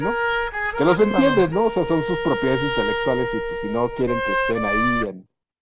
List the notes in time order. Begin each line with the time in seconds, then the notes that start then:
0.00 A#4
0.52 G#4
0.73 A#4
0.97 C5
1.51 A#4
4.06 C5
4.54 D5